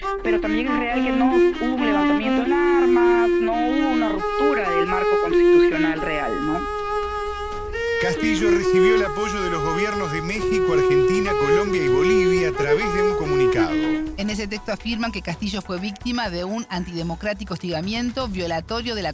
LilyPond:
\new Staff \with { instrumentName = "viola" } { \time 4/4 \tempo 4 = 136 g'8 f'8 dis'8 d'8 c'4 f'8 dis'8 | d'4 c'8 f'2~ f'8 | dis'4. gis'4 g'8 gis'4 | f'4 dis'8 gis'2~ gis'8~ |
gis'4. ais'4 dis'8 f'8 fis'8~ | fis'8 gis'2. fis'8~ | fis'4. gis'4 fis'4.~ | fis'8 gis'16 a'16 gis'4 fis'8. e'16 dis'4 | }